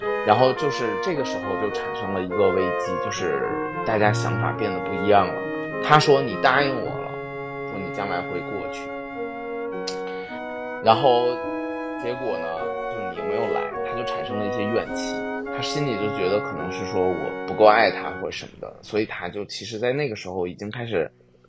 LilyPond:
<<
  \new Staff \with { instrumentName = "trumpet" } { \time 4/4 \tempo 4 = 105 dis''4 d''4 dis''2 | f''8 dis''8 cis''4 c''4 ais'4 | f''4 dis''2. | f''1~ |
f''4 fis''2 gis''4~ | gis''2 fis''4 e''4 | cis''4 dis''4 fis''4 f''4~ | f''4 fis''2. | }
  \new Staff \with { instrumentName = "horn" } { \time 4/4 b'4 ais'4. a'8 ais'4 | c''4. ais'4 a'8 f'4 | ais'2 gis'2~ | gis'1 |
ais'2 b'2~ | b'4 cis''2 b'4 | cis''4 b'4 gis'2~ | gis'4 ais'2. | }
  \new Staff \with { instrumentName = "trombone" } { \time 4/4 gis'8 fis'8 f'4 dis'8 f'8 fis'4 | f'4. fis'4 f'16 dis'16 cis'4~ | cis'2 c'8 ais8 c'4 | cis'1~ |
cis'2 dis'4 e'4~ | e'2 fis'4 gis'4 | fis'2 dis'4 cis'4~ | cis'1 | }
  \new Staff \with { instrumentName = "tuba" } { \time 4/4 gis4 ais4 c'4 ais4 | a4 ais8 fis8 dis8 f8 ais,4 | ais8 gis8 fis8 dis8 gis8 fis8 f8 dis8 | cis2. cis'4 |
ais4 fis4 b4 e'4 | dis'4 cis'8 b8 ais4 gis4 | ais4 b4 c'4 cis'4 | cis4 fis2. | }
>>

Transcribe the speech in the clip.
然后就是这个时候就产生了一个危机，就是大家想法变得不一样了。他说：“你答应我了，说你将来会过去。”然后结果呢，就是你又没有来，他就产生了一些怨气。他心里就觉得可能是说我不够爱他或者什么的，所以他就其实，在那个时候已经开始